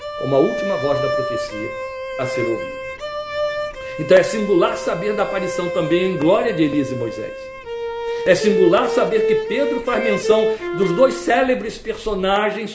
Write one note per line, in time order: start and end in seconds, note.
0.00 1.48 D5
1.49 2.98 C5
2.99 3.73 D5
3.74 7.63 C5
7.63 8.37 A#4
8.39 8.74 A4
8.74 9.11 A#4
9.11 9.46 A4
9.46 9.84 A#4
9.86 10.22 C5
10.22 10.59 A4
10.59 11.33 F4